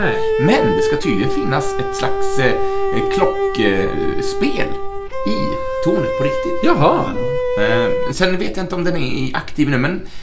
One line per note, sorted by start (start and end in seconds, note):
0.00 1.02 A4
1.02 5.08 G4
5.10 7.13 C5
7.13 8.13 B4